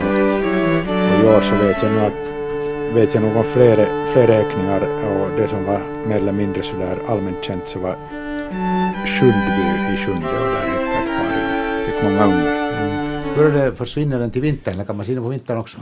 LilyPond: <<
  \new Staff \with { instrumentName = "violin" } { \time 4/4 \tempo 4 = 141 b'4 cis''4 d''4 e''4~ | e''4 fis''2.~ | fis''1~ | fis''1~ |
fis''1 | a''4 g''2. | e''4. a''8 g''2 | fis''1 | }
  \new Staff \with { instrumentName = "violin" } { \time 4/4 g'2 a'4 b'4 | a'1~ | a'1~ | a'1~ |
a'1~ | a'4 b'2. | g'4 c''4 ais'8 a'4.~ | a'1 | }
  \new Staff \with { instrumentName = "viola" } { \time 4/4 d'4 e'4 d'2 | cis'4 d'2.~ | d'1~ | d'1~ |
d'1~ | d'1 | c'4 e'2. | d'2. cis'4 | }
  \new Staff \with { instrumentName = "cello" } { \time 4/4 g4 fis8 e8 fis4 g4 | a4 d2.~ | d1~ | d1~ |
d2. d'4 | fis4 g2. | c'2 cis'2 | d'2 d2 | }
>>